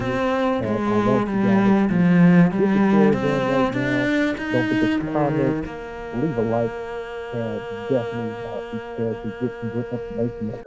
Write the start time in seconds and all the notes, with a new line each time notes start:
0.00 C4
0.64 G#3
1.26 G3
1.89 F3
2.51 G3
3.13 C4
3.73 D4
4.37 D#4
5.01 D#3
5.65 A#3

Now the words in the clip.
you, and I want you guys to get the shares in right now. Don't forget to comment, leave a like, and definitely uh, be prepared to get some good information that's